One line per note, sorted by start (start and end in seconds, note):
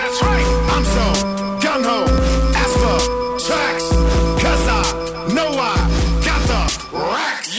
0.00 0.84 B3
0.84 1.69 G3
1.71 2.56 C4
2.56 3.40 B3
3.40 6.48 E3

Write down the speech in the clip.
That's right. I'm so gung ho, as for tracks. Cause I know I got the racks.